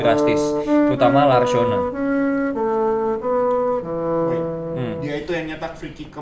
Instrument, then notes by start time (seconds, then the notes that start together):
bassoon
0.00 D3
0.65 D4
0.95 C#4
1.28 B3
1.91 C#4
2.54 A3
3.20 B3
3.82 E3